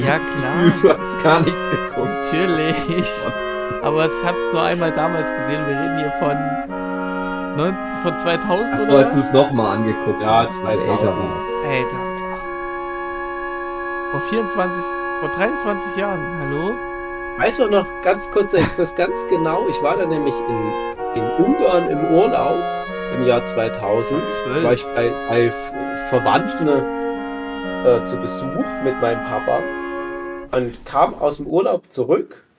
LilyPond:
<<
  \new Staff \with { instrumentName = "flute" } { \time 4/4 \tempo 4 = 63 cis''4. dis''8 f''4 dis''4 | cis''4 dis''4 f''4 dis''4~ | dis''4 f''8 fis''8 gis''4 ais''4~ | ais''4 gis''2.~ |
gis''1 | ais''4 gis''4 fis''4 f''4 | dis''2 f''2~ | f''4 dis''2 cis''4 | }
  \new Staff \with { instrumentName = "oboe" } { \time 4/4 gis'4 ais'8 c''8 cis''4 c''4 | ais'4 gis'2 ais'4 | gis'2 cis''2~ | cis''1~ |
cis''1~ | cis''4. c''8 ais'8 c''8 cis''4~ | cis''4 c''4 cis''4 gis'4 | ais'2 gis'2 | }
  \new Staff \with { instrumentName = "clarinet" } { \time 4/4 f'4 fis'4 gis'4. fis'8 | f'4 dis'4 cis'8 c'8 cis'4 | c'4 cis'8 dis'8 f'4 fis'4~ | fis'4 f'2.~ |
f'1 | fis'4 f'4 fis'4 gis'4 | ais'4 gis'2 cis'4~ | cis'2 c'4 f'4 | }
  \new Staff \with { instrumentName = "bassoon" } { \time 4/4 cis'4 fis4 cis4 gis4 | ais4 c'4 cis'4 fis4 | gis4 cis'4 cis4 fis8 gis8 | ais8 fis8 cis'2.~ |
cis'1 | ais2 dis4 f4 | fis4 gis4 cis4 cis'8 c'8 | ais8 gis8 fis4 gis4 cis4 | }
>>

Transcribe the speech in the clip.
Ja, klar. Gefühl, du hast gar nichts geguckt. Natürlich. Aber ich hab's nur einmal damals gesehen. Wir reden hier von, 19, von 2000 Achso, oder als du es nochmal angeguckt Ja, hast, wo du älter 2000. warst. Ey, das, oh. Vor 24, vor 23 Jahren, hallo? Weißt du noch, ganz kurz, Exkurs, ganz genau, ich war da nämlich in, in Ungarn im Urlaub im Jahr 2000. 12. War ich bei, bei Verwandten äh, zu Besuch mit meinem Papa und kam aus dem Urlaub zurück.